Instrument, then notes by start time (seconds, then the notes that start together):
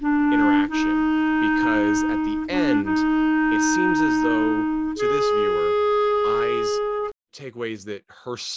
clarinet
0.00 D4
0.68 D#4
2.49 D4
2.83 D#4
4.96 G#4